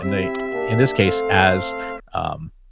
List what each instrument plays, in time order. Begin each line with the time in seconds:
0.00 tuba C4, trombone E4, horn G4, trumpet E5
0.51 tuba A#3, trombone D4
0.99 tuba A3, trombone C4, horn A4, trumpet F5